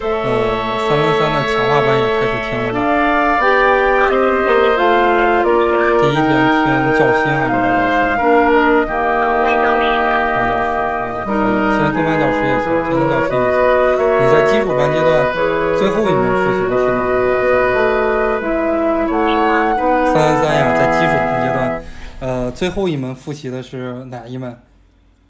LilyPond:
<<
  \new Staff \with { instrumentName = "flute" } { \time 4/4 \tempo 4 = 88 e''1 | f''4 g''4 dis''4 f''4 | d''4 g''2 f''4~ | f''8 dis''2.~ dis''8~ |
dis''4. b'4. cis''8 dis''8~ | dis''8 e''4 dis''4 cis''4.~ | cis''8 dis''2~ dis''8 e''4 | fis''2 e''2 | }
  \new Staff \with { instrumentName = "oboe" } { \time 4/4 cis''1 | d''2 c''2 | ais'2. c''4 | ais'4 g'2.~ |
g'8 ais'4 gis'4. ais'8 b'8~ | b'8 cis''4 b'2 ais'8~ | ais'8 b'2.~ b'8 | cis''4 b'8 a'8 gis'2 | }
  \new Staff \with { instrumentName = "clarinet" } { \time 4/4 a'1~ | a'4 g'2 f'4~ | f'4 dis'2. | d'4 ais2.~ |
ais8 dis'2 e'4 fis'8~ | fis'2~ fis'8 gis'4 fis'8~ | fis'2. e'4~ | e'4 dis'4 b2 | }
  \new Staff \with { instrumentName = "bassoon" } { \time 4/4 a1 | d'4 b4 c'8 ais8 a4 | ais4 dis'4 dis4 gis4 | ais4 dis2.~ |
dis8 g4 gis4 e4 b8~ | b8 ais4 b4 e4 fis8~ | fis8 b,4 b8 a4 gis4 | a4 b4 e2 | }
>>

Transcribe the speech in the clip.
呃，三三三的强化班也开始听了吗？啊，今天是第一天开始听。第一天听教心还是外教师呢？嗯，外教史。外教师啊，也可以，先听外教师也行，先听教心也行。你在基础班阶段最后一门复习的是哪一门呀？三三三，什么？三三三呀，在基础班阶段，呃，最后一门复习的是哪一门？